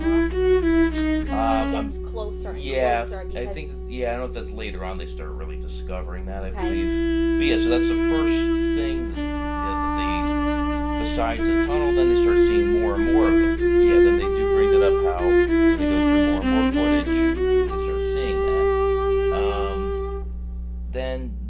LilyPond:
\new Staff \with { instrumentName = "viola" } { \time 4/4 \tempo 4 = 95 e'8 fis'8 e'8 dis'8 cis'4 fis'4~ | fis'1~ | fis'2~ fis'8 e'4.~ | e'2~ e'8 d'4.~ |
d'2 e'8 f'4.~ | f'8 e'4 f'4 g'4. | f'8 e'8 d'4 c'8 d'8 e'8 fis'8 | g'1 | }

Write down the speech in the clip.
off, Uh, it gets closer and yeah, closer because I think yeah, I don't know if that's later on they start really discovering that. I Okay. believe, but yeah, so that's the first thing that yeah that they besides the tunnel, then they start seeing more and more of them. Yeah, then they do bring that up how when they go through more and more footage, they start seeing that. Um, then